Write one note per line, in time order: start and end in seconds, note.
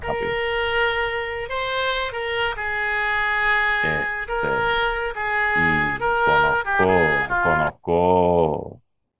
0.03 1.49 A#4
1.49 2.12 C5
2.12 2.55 A#4
2.56 4.27 G#4
4.28 5.14 A#4
5.15 6.00 G#4
6.00 6.64 A#4
6.64 6.86 G4
6.87 7.28 G#4
7.28 7.70 F4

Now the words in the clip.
rápido. Este, y conozco, conozco,